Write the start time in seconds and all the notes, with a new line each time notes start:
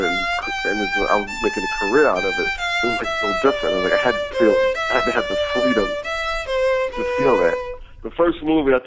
0.00 F5
0.41 G5
1.27 A5
2.15 G5
2.57 F5
3.03 E5
3.45 D5
4.32 C5
4.74 E5
5.16 D5
6.03 E5
6.46 C5
6.92 B4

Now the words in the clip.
it, and, was, I was making a career out of it. It was like a little different. I was like, I had to feel, I had to have the freedom to feel that. The first movie I